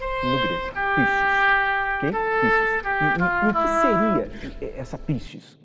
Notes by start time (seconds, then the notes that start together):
0.00 C5
0.75 G4
2.12 A4
2.83 G4
3.19 F4
3.52 E4